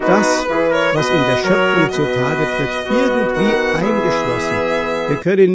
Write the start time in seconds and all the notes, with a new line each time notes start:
0.00 B3 D#4 F#4 B4
0.48 E3 E4 G#4
0.69 A#4 C#5
0.95 B2 F#4 B4 D#5
1.43 F#3 A#4 C#5
1.88 B2 B4 D#5
2.84 B3 F#4
3.33 D#3 F#5
3.79 E3 G#4 E5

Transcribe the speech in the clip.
das, was in der Schöpfung zutage tritt, irgendwie eingeschlossen. Wir können